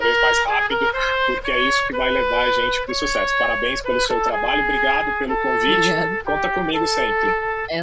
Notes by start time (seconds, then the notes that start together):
0.00 A#4
0.48 G#4
0.69 A#4
0.93 C5
1.43 C#5
1.92 B4
2.87 C#5
3.84 B4
4.08 A4
4.32 G#4
5.28 A4
6.25 G4
6.73 A4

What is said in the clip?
vez mais rápido, porque é isso que vai levar a gente para o sucesso. Parabéns pelo seu trabalho, obrigado pelo convite. Obrigado. Conta comigo sempre. É